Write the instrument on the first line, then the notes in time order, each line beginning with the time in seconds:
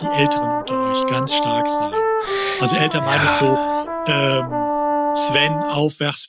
trombone
0.00 D4
0.65 C4
1.28 D4
1.91 A4
2.26 G4
2.58 F#4
2.89 E4
3.24 D4
3.85 E4
4.49 D4